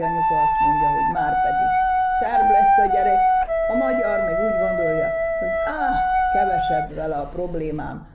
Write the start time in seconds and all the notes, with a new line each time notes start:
0.00 A5
1.13 F#5
2.31 G5
2.87 F#5
3.47 E5
5.73 F#5